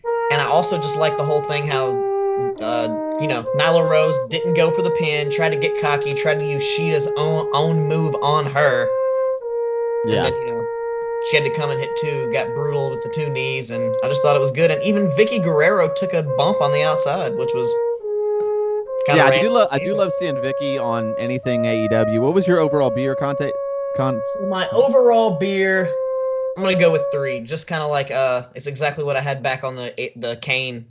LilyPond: \new Staff \with { instrumentName = "horn" } { \time 4/4 \tempo 4 = 70 ais'8 gis'4. g'4 dis'4 | c''4 ais'4 gis'2~ | gis'2 c''4 ais'4~ | ais'1 |
c''4 cis''2 c''4 | ais'4 gis'4 c''4 cis''4~ | cis''4 dis''4 cis''2~ | cis''2 c''4 cis''4 | }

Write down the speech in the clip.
and I also just like the whole thing how uh, you know, Nyla Rose didn't go for the pin, tried to get cocky, tried to use Shida's own own move on her. Yeah. And then, you know, she had to come and hit two, got brutal with the two knees, and I just thought it was good. And even Vickie Guerrero took a bump on the outside, which was kind yeah, of I do love I do love seeing Vickie on anything AEW. What was your overall beer content? Con So my overall beer, I'm gonna go with three. Just kind of like uh, it's exactly what I had back on the the Kane